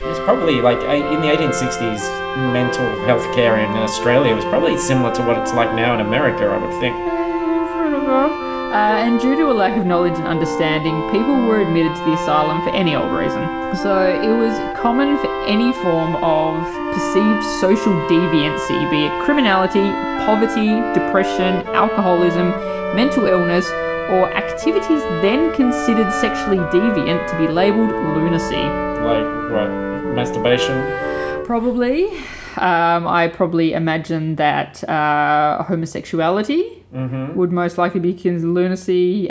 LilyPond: <<
  \new Staff \with { instrumentName = "flute" } { \time 4/4 \tempo 4 = 61 e''4 f''4 g''4 a''4~ | a''4 g''4 a''2~ | a''4 g''2. | a''4 g''2. |
a''4 ais''2 a''4~ | a''8 g''8 f''4 e''4 d''4 | e''2 fis''4 d''4 | cis''4 d''4 b'8 a'8 b'8 c''8 | }
  \new Staff \with { instrumentName = "oboe" } { \time 4/4 c''1~ | c''1 | d''2 c''2~ | c''2~ c''8 b'8 c''4~ |
c''4 d''4 c''2 | e''4 a'8 b'8 cis''4 d''4~ | d''4 cis''4 d''4 fis'8 gis'8 | a'2. g'4 | }
  \new Staff \with { instrumentName = "clarinet" } { \time 4/4 g'4 a'4 g'2 | f'4. e'8 f'2~ | f'2 e'8 d'8 e'4 | f'4 e'4 f'4 g'4 |
f'2 g'4 f'4 | e'4 f'8 g'8 a'2 | b'4 a'2 b'4 | e'4 d'2 g'8 fis'8 | }
  \new Staff \with { instrumentName = "bassoon" } { \time 4/4 c'4 f4. e8 f8 g8 | a8 f8 c'4 f4 f'8 e'8 | d'8 c'8 ais4 c'8 ais8 a8 g8 | f4 c'4 d'4 e'4 |
f'4 d'4 e'4 f'4 | cis'4 d'4 a8 g8 fis4 | e4 a4 d'8 cis'8 b4 | a8 g8 fis8 d8 g8 fis8 e8 d8 | }
>>